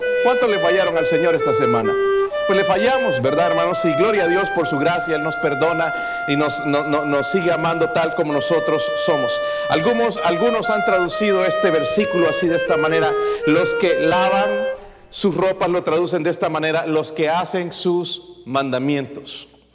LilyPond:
\new Staff \with { instrumentName = "clarinet" } { \time 4/4 \tempo 4 = 130 b'4 d''4 b'4 a'4 | g'4 d''4 c''4 d''4 | e''4 g''4 f''2~ | f''1~ |
f''2 d''2~ | d''2 dis''4 f''4 | dis''2 cis''4 c''8 ais'8 | gis'4 ais'4 c''2 | }